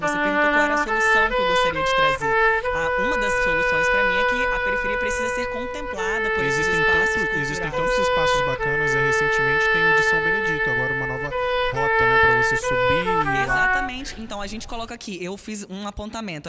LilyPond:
\new Staff \with { instrumentName = "oboe" } { \time 4/4 \tempo 4 = 138 d'2 a'4 b'4 | c''4 a'4 b'2~ | b'1~ | b'4.~ b'16 a'2~ a'16~ |
a'4.~ a'16 b'2 a'16~ | a'1~ | a'2 b'4 a'4~ | a'4 b'4 a'8 g'8 fis'4 | }